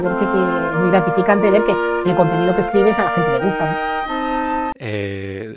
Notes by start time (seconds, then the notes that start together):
0.00 A3 C4 F4 C5
0.69 A#3 D5
1.37 F4 A#4
2.04 A3 C5 F5
2.71 A#3 A#4 D5
3.39 D#4 D#5 G5
4.04 C4 D#4 A5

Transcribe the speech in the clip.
ver que, es muy gratificante ver que, el contenido que escribes a la gente le gusta, ¿no? Eh,